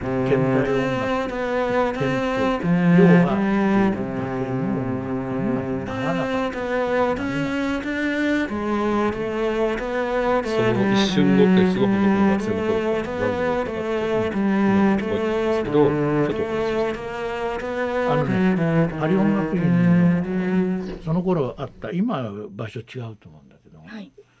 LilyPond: \new Staff \with { instrumentName = "cello" } { \time 4/4 \tempo 4 = 92 c4 c'4 b4 c'4 | f4 g4 c2~ | c4 c'4 b4 cis'4 | d'4 gis4 a4 b4 |
a8 g8 fis4 g4 a4 | b4 a4 g4 a4 | d4 a4 ais4 b4 | fis8 e8 dis4 f4 fis4 | }